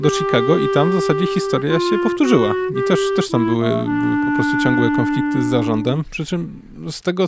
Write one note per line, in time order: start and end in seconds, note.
0.00 1.64 G4
1.66 2.19 F4
2.19 2.71 F#4
2.71 3.26 G4
3.29 3.57 E4
3.57 3.83 A3
3.83 6.01 D4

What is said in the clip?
do Chicago i tam w zasadzie historia się powtórzyła. I też, też tam były, były po prostu ciągłe konflikty z zarządem. Przy czym z tego,